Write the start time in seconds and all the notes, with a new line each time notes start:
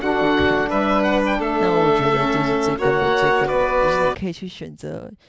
0.00 D3 D4 F#4 F#5
0.69 G3 B4 E5
1.02 F#5
1.26 G5
1.38 A3 A4 E5
2.14 C#4
2.77 A#3 F#4 C#5 F#5
3.46 B3 B4 D5